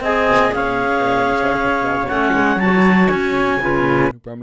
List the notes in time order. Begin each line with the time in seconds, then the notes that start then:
0.00 C4 G#4 D#5 G#5
0.51 C#4 C#5 F5
2.07 A3 C#4 F#5
2.32 G#3
2.56 F#3 F#4 A5
3.08 C#4 G#5
3.60 C#3 F4 B4